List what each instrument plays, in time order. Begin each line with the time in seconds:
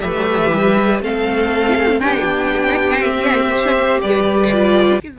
0.00 cello A3, viola G4, violin B4 E5
0.52 cello G3
1.00 cello A3, viola C4, violin A4 F5
2.00 cello B3, viola D4, violin G4 G5
3.00 viola C4, cello C4, violin E5
3.50 viola G4, violin C5
4.01 cello G3, violin B4 D5
4.52 viola F4